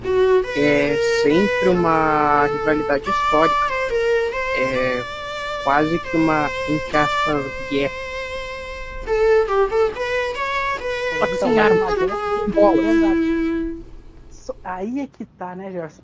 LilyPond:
\new Staff \with { instrumentName = "viola" } { \time 4/4 \tempo 4 = 139 fis'4 b'4 ais'4 b'4 | a'2. d''4~ | d''8 c''8 ais'4 c''4 d''4~ | d''2 c''2 |
d''4 c''2.~ | c''4 a'4 g'8 a'8 b'4 | cis''4 b'4. a'4 gis'16 fis'16 | gis'4 e'2. | }